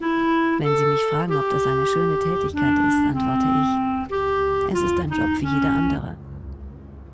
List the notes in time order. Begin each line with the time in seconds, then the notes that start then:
0.00 E4
0.61 A4
1.28 G4
2.53 D4
3.12 C4
4.09 G4
4.72 F4
5.08 D#4
5.41 C#4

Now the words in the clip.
Wenn Sie mich fragen, ob das eine schöne Tätigkeit ist, antworte ich, es ist ein Job wie jeder andere.